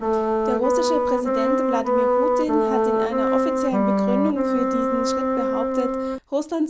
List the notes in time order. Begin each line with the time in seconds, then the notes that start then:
0.00 A3
0.60 B3
1.24 C4
1.83 B3
2.47 A3
3.10 C4
3.71 G3
4.34 C4